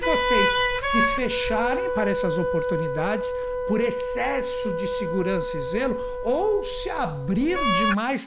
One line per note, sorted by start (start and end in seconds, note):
0.01 0.82 B4
0.82 1.20 C#5
1.20 7.54 B4
7.54 7.94 C#5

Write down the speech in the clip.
vocês se fecharem para essas oportunidades, por excesso de segurança e zelo, ou se abrir demais